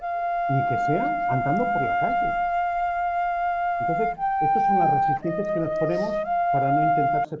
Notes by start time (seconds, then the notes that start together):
0.00 F5
4.16 G5
5.21 D#5
6.24 F5